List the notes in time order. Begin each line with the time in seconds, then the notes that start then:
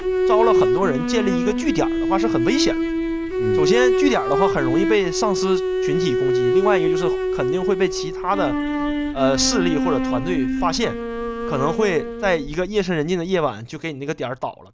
0.00 F#4
0.81 B3
1.65 E4
3.30 F#4
4.14 G4
4.59 E4
4.98 F#4
8.32 D4
9.15 C4
10.80 A#3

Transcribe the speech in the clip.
招了很多人建立一个据点的话，是很危险的。嗯首先，据点的话很容易被丧尸群体攻击；另外一个就是肯定会被其他的呃势力或者团队发现，可能会在一个夜深人静的夜晚就给你那个点儿倒了。